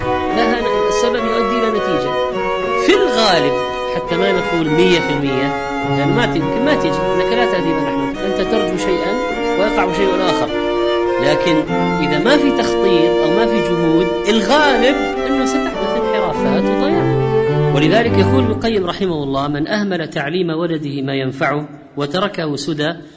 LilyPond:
<<
  \new Staff \with { instrumentName = "violin" } { \time 4/4 \tempo 4 = 103 b'8 cis''8 dis''4 e''4 dis''4 | cis''4 dis''2 f''4 | fis''4 f''2 cis''4~ | cis''2 dis''4 f''4~ |
f''4 dis''4 d''4 c''4 | f''4 d''2.~ | d''4 g''8 f''8 e''4 d''8 c''8 | b'4 a'2 g'4 | }
  \new Staff \with { instrumentName = "saxophone" } { \time 4/4 fis'4 b'4 cis''4. b'8 | ais'8 cis''8 b'2. | ais'4 gis'2 ais'4~ | ais'2 fis'4 b'4 |
ais'4. a'8 ais'2 | a'4 ais'2.~ | ais'4 g'2 a'4~ | a'8 g'4. fis'4 d'4 | }
  \new Staff \with { instrumentName = "viola" } { \time 4/4 dis'4 gis'4 fis'2~ | fis'2. gis'4 | cis'1 | fis'4 cis'4 dis'2 |
d'4 dis'4 f'4. dis'16 d'16 | c'8 f'2.~ f'8~ | f'4 d'4 c'4 a4 | b8 d'8 e'8 a8 d'8 c'8 b4 | }
  \new Staff \with { instrumentName = "double bass" } { \time 4/4 b8 ais8 gis4 ais4 b4 | fis8 ais8 b2 ais8 gis8 | ais8 c'8 cis'4 cis4 fis4~ | fis2 b8 ais8 gis4 |
ais4 c'4 d'8 dis'8 f'4 | f4 ais2.~ | ais4 b4 c'4 fis4 | g4 c4 d4 g,4 | }
>>